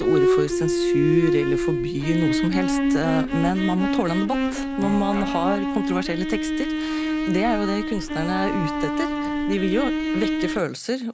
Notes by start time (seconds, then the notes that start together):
0.00 F#4
0.49 F4
2.02 D#4
2.51 C#4
3.02 C4
3.29 C#4
3.54 D#4
3.77 C#4
4.07 D#4
4.28 C4
4.54 C#4
6.04 D#4
8.08 D4
9.56 D#4